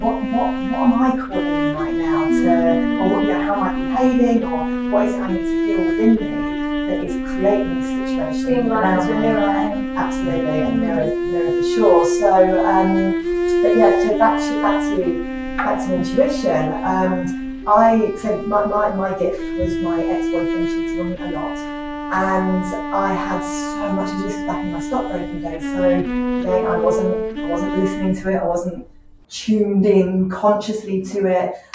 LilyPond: \new Staff \with { instrumentName = "viola" } { \time 4/4 \tempo 4 = 68 c'4. d'8 e'4 d'4 | c'4 b4 e'4 d'4 | c'2 d'4 c'4~ | c'8 f'4. e'4 f'4 |
d'4 c'2. | g'2 e'2 | d'1~ | d'4 cis'8 b8 a4 d'4 | }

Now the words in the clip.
What what what am I calling in right now to, Mm. or what you know, how am I behaving, or what is it I need to heal within me that is creating this situation Seeing life around as your mirror. eh? Absolutely, and Mm. mirror, mirror for sure. So, um, but yeah, so back to back to back to intuition. Um, I so my, my my gift was my ex boyfriend cheating on me a lot, and I had so much. This is back in my stockbroking days. So again, I wasn't I wasn't listening to it. I wasn't tuned in consciously to it,